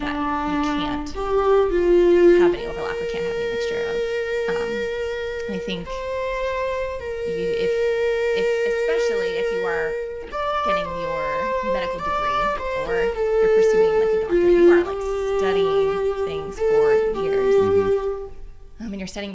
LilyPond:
\new Staff \with { instrumentName = "viola" } { \time 4/4 \tempo 4 = 105 d'2 g'4 f'4~ | f'8 ais'2.~ ais'8~ | ais'2~ ais'16 c''4.~ c''16~ | c''16 ais'2.~ ais'8.~ |
ais'2 d''4 c''4~ | c''4 d''4 c''8 ais'8 a'4~ | a'4 f'4 g'2~ | g'4 a'4 g'2 | }